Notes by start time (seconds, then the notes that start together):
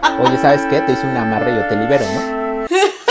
0.00 C#4 E4 A4 G5
1.34 D4 F5
2.01 A3 C4 E5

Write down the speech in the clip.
oye, ¿sabes qué? Te hice un amarre y yo te libero, ¿no?